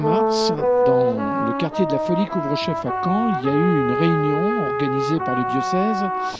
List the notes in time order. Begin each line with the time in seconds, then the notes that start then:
0.00 A3
0.59 B3
1.15 C#4
1.70 D#4
2.28 E4
2.87 F#4
3.44 G#4
5.19 F#4